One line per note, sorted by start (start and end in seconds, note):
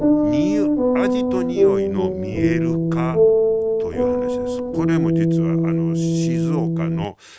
0.00 0.76 D4
0.76 1.55 B3
1.55 1.94 G3
1.94 2.34 F#3
2.34 3.13 E3
3.13 3.92 A3
3.95 4.73 B3
4.73 7.05 E3